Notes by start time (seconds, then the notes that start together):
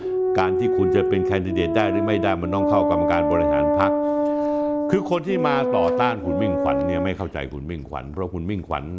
0.00 F#4
1.46 E4
2.41 D4
5.26 B3
6.19 C#4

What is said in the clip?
การที่คุณจะเป็นแคนดิเดตได้หรือไม่ได้มันต้องเข้ากรรมการบริหารพรรคคือคนที่มาต่อต้านคุณมิ่งขวัญเนี่ยไม่เข้าใจคุณมิ่งขวัญเพราะคุณมิ่งขวัญ